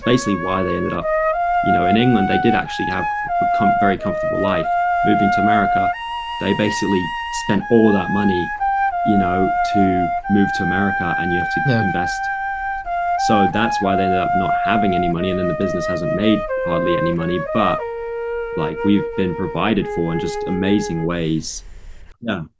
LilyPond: \new Staff \with { instrumentName = "flute" } { \time 4/4 \tempo 4 = 91 cis''4. dis''8 f''4 fis''4 | gis''4 f''4 dis''4 f''4~ | f''4 ais''2~ ais''8 gis''8~ | gis''4 g''8 f''2 g''8~ |
g''2.~ g''8 f''8 | g''8 gis''8 f''2 dis''4~ | dis''4 c''4 cis''8 dis''8 ais'4~ | ais'2 gis'2 | }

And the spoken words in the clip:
basically why they ended up, you know, in England, they did actually have a com- very comfortable life. Moving to America, they basically spent all that money, you know, to move to America and you have to yeah. invest. So that's why they ended up not having any money. And then the business hasn't made hardly any money, but like we've been provided for in just amazing ways. Yeah.